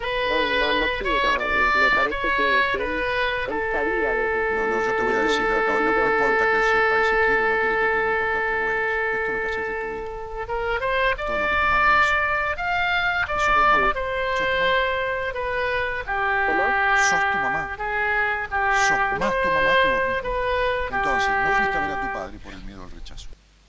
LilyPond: \new Staff \with { instrumentName = "oboe" } { \time 4/4 \tempo 4 = 86 b'4. cis''8 d''4 cis''4 | b'4 a'2.~ | a'1~ | a'2. ais'8 c''8 |
d''2 f''4 d''4 | c''2 b'4 g'4~ | g'4. gis'4 g'4 c''8~ | c''4 b'4 g'2 | }